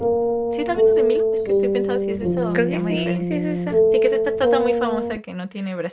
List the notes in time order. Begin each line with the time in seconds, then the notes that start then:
0.00 A#3
0.75 A3
1.46 G3
2.23 F3
3.70 A3
4.41 A#3